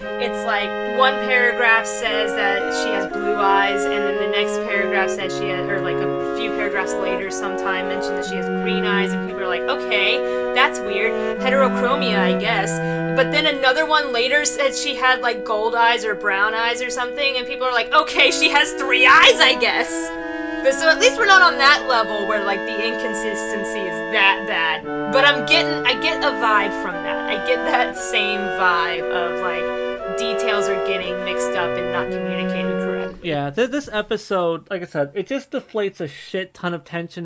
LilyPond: <<
  \new Staff \with { instrumentName = "clarinet" } { \time 4/4 \tempo 4 = 58 dis''2 fis''4 f''4 | dis''4 cis''2 fis''4~ | fis''4 dis''2 e''4 | g''4 fis''2.~ |
fis''2. gis''4~ | gis''4 a''2. | fis''4 a''4 g''4 fis''4 | d''4 e''4 d''4 cis''4 | }
  \new Staff \with { instrumentName = "clarinet" } { \time 4/4 c''2 ais'4 gis'8 cis''8~ | cis''8 c''8 gis'2 fis'8 gis'8 | ais'4 b'2.~ | b'1~ |
b'1 | cis''1 | a'2 d''4 cis''4 | b'4 cis''4 b'4. ais'8 | }
  \new Staff \with { instrumentName = "horn" } { \time 4/4 gis'2 cis'8 dis'8 f'16 fis'16 gis'8~ | gis'8 fis'8 f'4. dis'8 cis'4 | fis'2. b4 | e'4 dis'2.~ |
dis'4. e'8 fis'8 dis'8 e'4~ | e'1 | d'4 e'4 d'8 e'8 fis'4~ | fis'4 g'4 fis'2 | }
  \new Staff \with { instrumentName = "cello" } { \time 4/4 gis2 ais8 c'8 cis'4 | gis4 cis4 cis'8 b8 ais4 | fis4 b4. a8 g8 fis8 | e4 b2.~ |
b4. cis'8 dis'8 b8 e'8 dis'8 | cis'8 b8 a2. | d4 cis'4 b4 ais4 | b4 ais4 b8 b,8 fis4 | }
>>